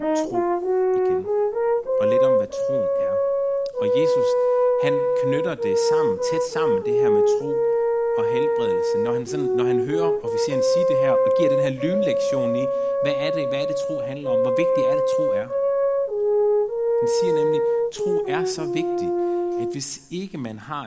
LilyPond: \new Staff \with { instrumentName = "horn" } { \time 4/4 \tempo 4 = 97 dis'8 f'8 fis'4 gis'8 ais'8 c''4 | cis''2 b'2~ | b'4 ais'4 b'8 ais'8 gis'4 | ais'2. fis'4 |
gis'8 ais'8 c''2 cis''4~ | cis''2. c''4~ | c''4 cis''4 gis'4 ais'4~ | ais'4 gis'8 fis'8 f'2 | }